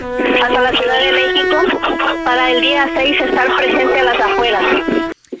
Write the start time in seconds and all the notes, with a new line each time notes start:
0.00 B3
0.69 A#3
0.99 F#4
1.67 E4
3.06 F#4
4.09 G4
4.44 F#4
4.76 E4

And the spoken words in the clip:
hasta la Ciudad de México para el día 6 estar presente a las afueras.